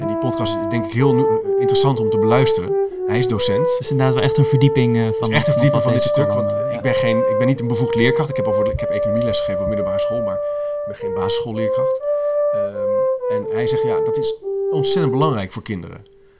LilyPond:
\new Staff \with { instrumentName = "horn" } { \time 4/4 \tempo 4 = 125 e'2 a'4 g'4 | a'4. g'8 fis'4 b'4 | a'2.~ a'16 d''8.~ | d''2~ d''16 c''4. ais'16~ |
ais'4~ ais'16 c''4 d''4.~ d''16~ | d''2. ais'4 | c''4 d''4. c''4 b'8 | a'2 g'2 | }